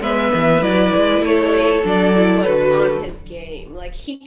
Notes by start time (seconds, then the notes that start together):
0.00 G#3 B3 B4 E5
0.34 E3
0.61 F#3 E4 D5
0.96 G#3
1.21 A3 A4 C#5
1.83 F#3 D4 D5
2.15 E4
2.43 D3 F#4 B4